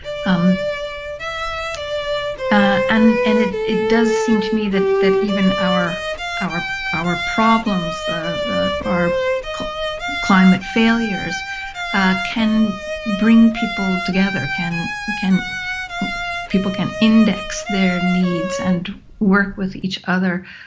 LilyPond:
\new Staff \with { instrumentName = "violin" } { \time 4/4 \tempo 4 = 102 d''2 e''4 d''4 | c''4 b'4 a'2 | g'4 d''4 dis''8 f''8 g''4 | f''4 dis''4 d''4 c''4 |
dis''4 f''4 g''2 | f''4 dis''2 f''4 | g''4 gis''4 fis''4 f''4 | dis''2 f''4 cis''4 | }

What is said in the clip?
Um, uh, and and it, it does seem to me that that even our our our problems, uh, climate failures uh, can bring people together can can people can index their needs and work with each other